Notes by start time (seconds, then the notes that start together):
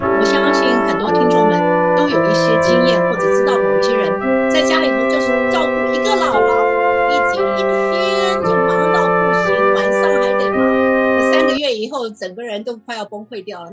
0.00 G3 C#4 E4 A4
1.05 F3 D4 A4 D5
1.57 B4
2.08 E3 E4 C5
2.65 F3
3.15 G3 G4 B4
4.20 C4 C5 E5
5.25 B3
6.31 A3 F4 F5
7.33 G3 G4 E5
8.41 F3 A4 D5
9.44 G3 G4 B4
10.52 C4 C5 D#5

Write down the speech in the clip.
我相信很多听众们都有一些经验，或者知道某一些人在家里头就是照顾一个姥姥，已经一天就忙到不行，晚上还得忙。三个月以后，整个人都快要崩溃掉了。